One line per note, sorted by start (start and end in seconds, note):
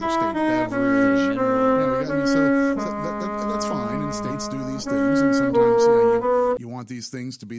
0.01 0.34 E4
0.34 0.68 D#4
0.71 1.35 C#4
1.35 2.04 C4
2.08 2.75 C#4
2.75 4.82 G#3
4.84 5.52 C#4
5.52 6.20 A#3
6.20 6.55 B3